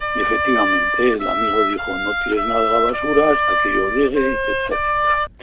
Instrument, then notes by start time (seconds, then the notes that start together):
oboe
0.00 D5
1.19 E5
1.76 F5
2.35 E5
2.93 D5
4.14 C5
4.70 D5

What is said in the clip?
Y efectivamente el amigo dijo, no tires nada a la basura hasta que yo llegue, etcétera, etcétera.